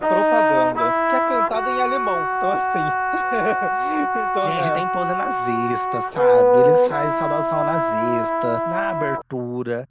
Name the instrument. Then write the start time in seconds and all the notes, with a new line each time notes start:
trombone
0.02 D#4
0.75 E4
1.52 F#4
6.15 B3
6.90 E4